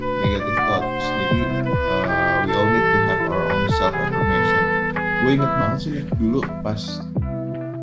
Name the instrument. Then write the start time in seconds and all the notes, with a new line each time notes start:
oboe
0.00 B4
0.39 D5
0.80 C5
1.65 B4
2.07 G4
2.47 A4
3.31 B4
3.70 A4
3.92 G#4
4.10 A4
4.94 G#4
5.37 E4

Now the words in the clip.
negative thoughts. Jadi eh, we all need to have our own self affirmation gue inget banget sih Nick, dulu pas